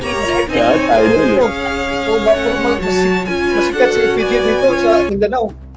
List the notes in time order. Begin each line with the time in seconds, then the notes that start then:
0.00 A#3 G4 C#5 A#5
0.24 F4
0.47 C4 D#4 D#5 G#5
0.68 C#5
0.93 A#3 G#4 C5
1.15 G#3
1.39 C#4 C#5 F5
2.33 A3 C#4 F#5
2.55 G#3
2.78 F#3 F#4 A5
3.25 C#4 F4 G#5
3.49 B4
3.72 D4 F#4 A4 F#5
3.98 C#4
4.17 B3 D5 G#5
4.65 C#4 F4 C#5